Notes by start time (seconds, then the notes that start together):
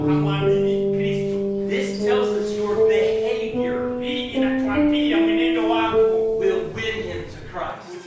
0.00 D3
0.40 G3
1.98 G#3
2.74 A3
3.53 B3
4.33 C4
4.74 D4
5.10 E4
5.91 A3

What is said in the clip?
hamwamini Kristo, this tells us your behavior hii inatuambia mwenendo wako will win him to Christ.